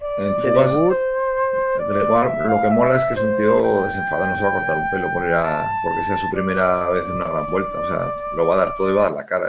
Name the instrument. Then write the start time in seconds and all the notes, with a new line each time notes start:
flute
0.00 D5
0.89 C5
1.79 D5
2.25 E5
2.48 F5
2.69 E5
3.15 C5
3.62 G5
5.42 A5
6.33 D5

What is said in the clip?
en debut. Gregoire, lo que mola es que es un tío desenfadado, no se va a cortar un pelo por ir a, porque sea su primera vez en una gran vuelta. O sea, lo va a dar todo y va a dar la cara.